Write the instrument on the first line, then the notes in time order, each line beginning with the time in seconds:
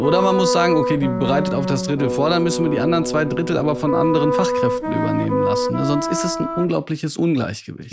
bassoon
0.00 B3
1.01 F#3
1.94 B2
3.84 B3
4.81 D#4
5.28 B3
5.71 E4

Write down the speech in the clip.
Oder man muss sagen, okay, die bereitet auf das Drittel vor, dann müssen wir die anderen zwei Drittel aber von anderen Fachkräften übernehmen lassen. Ne? Sonst ist es ein unglaubliches Ungleichgewicht.